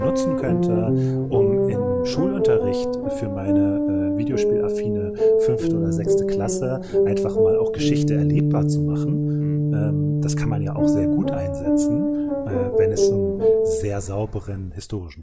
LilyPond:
\new Staff \with { instrumentName = "tuba" } { \time 4/4 \tempo 4 = 139 c'4 f4 c4 g4 | b4 c'8 a8 b4 cis'4 | d'2 gis2 | a4 e4 g4 fis4 |
g4 a4 d2~ | d1~ | d4 d'4 cis'4 d'4~ | d'8 cis'8 b8 a8 g4 a4 | }